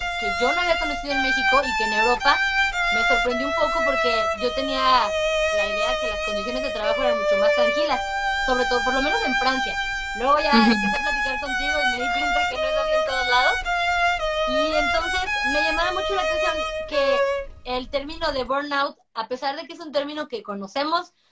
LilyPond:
\new Staff \with { instrumentName = "violin" } { \time 4/4 \tempo 4 = 110 f''2 g''4 a''4 | g''4 f''4 e''2 | dis''1~ | dis''8 d''2 g''4.~ |
g''2. gis''4~ | gis''4 fis''4 f''4 dis''4 | fis''4 f''4 dis''4 f''8 fis''8 | gis''4 dis''2 cis''4 | }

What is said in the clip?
que yo no había conocido en México y que en Europa me sorprendió un poco porque yo tenía la idea que las condiciones de trabajo eran mucho más tranquilas, sobre todo, por lo menos en Francia. Luego ya empecé a platicar contigo y me di cuenta que no es así en todos lados. Y entonces me llamaba mucho la atención que el término de burnout, a pesar de que es un término que conocemos